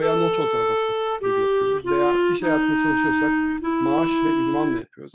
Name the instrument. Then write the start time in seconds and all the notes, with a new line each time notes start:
clarinet
0.00 A4
1.21 G4
1.84 F4
2.39 D#4
3.61 E4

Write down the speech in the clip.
veya not ortalaması gibi yapıyoruz. Veya iş hayatında çalışıyorsak maaş ve ünvanla yapıyoruz.